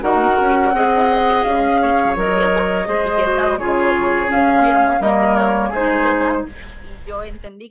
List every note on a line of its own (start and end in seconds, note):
0.00 0.39 D#4
0.00 0.71 F#4
0.00 0.74 A#4
0.00 1.43 F#5
0.40 0.72 C#4
0.72 1.44 C4
0.72 2.16 G#4
0.72 1.80 D#5
1.43 2.15 C#4
1.43 2.15 F5
1.80 2.87 C#5
2.16 2.87 F#3
2.16 2.85 A#4
2.16 3.58 D#5
2.85 3.58 G#3
2.85 3.21 G#4
2.85 3.59 C5
3.21 3.57 F#4
3.58 4.30 C#3
3.58 4.27 F4
3.58 5.00 G#4
3.58 4.29 C#5
4.27 4.98 C#4
4.27 5.00 C#4
4.27 5.02 F5
5.00 5.71 G3
5.00 5.74 A#3
5.00 5.69 A#4
5.00 5.36 D#5
5.36 5.72 C#5
5.69 6.44 G#3
5.69 6.40 G#4
5.69 6.46 C5
5.75 6.47 D#4